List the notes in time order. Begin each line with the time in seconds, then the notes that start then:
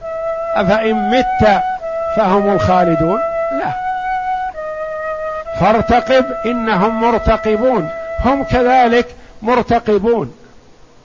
0.00 E5
0.88 F#5
1.79 E5
2.26 D#5
2.70 E5
3.61 F#5
4.53 D#5
5.45 E5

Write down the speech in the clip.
أفإن مت فهم الخالدون؟ لا. فارتقب إنهم مرتقبون. هم كذلك مرتقبون.